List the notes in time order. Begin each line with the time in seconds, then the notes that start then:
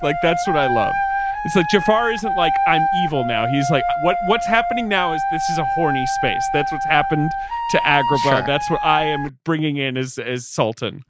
0.00 F5
0.44 G5
1.32 G#5
2.22 G5
3.12 F5
4.85 G5
7.49 A#5
8.39 G#5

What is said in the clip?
Like that's what i love. It's like jafar isn't like i'm evil now. He's like uh, what what's happening now is this is a horny space. That's what's happened to agrabah. Sure. that's what i am bringing in as as sultan.